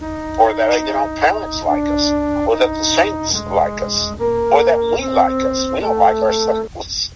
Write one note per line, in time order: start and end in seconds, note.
0.00 1.66 D#4
1.66 2.50 D4
2.50 3.33 D#4
3.33 4.16 G#3
4.18 4.99 A#3
4.99 5.80 C4
5.80 6.63 A3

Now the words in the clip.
or that, you know, parents like us or that the saints like us or that we like us. We don't like ourselves.